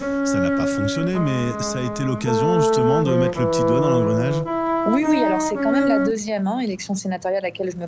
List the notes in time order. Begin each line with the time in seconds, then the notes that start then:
0.00 C#4
1.14 G#3
2.24 A3
3.04 F3
3.33 E3
4.44 E4
5.01 D#4
5.54 C#4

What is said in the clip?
Ça n'a pas fonctionné, mais ça a été l'occasion justement de mettre le petit doigt dans l'engrenage. Oui, oui, alors c'est quand même la deuxième hein, élection sénatoriale à laquelle je me